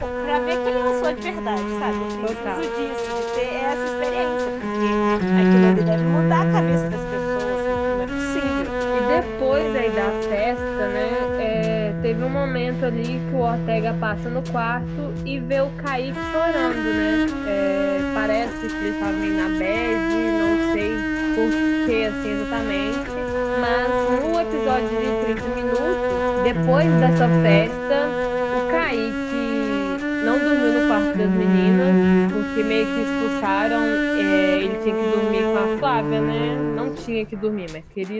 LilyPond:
\new Staff \with { instrumentName = "cello" } { \time 4/4 \tempo 4 = 52 b4 gis4 ais4 b4 | gis8 fis8 e4 b4 cis'8 b8 | a4 b4 e2~ | e2 e'8 dis'8 cis'4 |
dis'4 e'4 dis'4 cis'4 | b4 a4 b4 e4 | b4 cis'4 d'4 fis4 | cis'4 d'4 a4 d4 | }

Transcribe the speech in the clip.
para ver quem eu sou de verdade, sabe? Eu preciso Total. disso, de ter essa experiência, porque aquilo ali deve mudar a cabeça das pessoas, não é possível. E depois aí da festa, né? é, teve um momento ali que o Ortega passa no quarto e vê o Kaique chorando, né? É, parece que ele tava meio na bad, não sei por que assim exatamente. Mas no episódio de 30 minutos, depois dessa festa, o Kaique não dormiu no quarto das meninas. Porque meio que expulsaram, é, ele tinha que dormir com a Flávia, né? Não tinha que dormir, mas queria